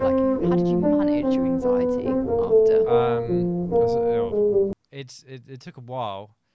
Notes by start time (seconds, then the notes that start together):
0.00 C4
0.41 F3
0.82 D4
1.22 C4
1.62 B3
2.05 C4
2.27 A#3
2.48 A3
2.87 A#3
3.28 F3
3.71 A#3
4.31 G#3
4.51 G3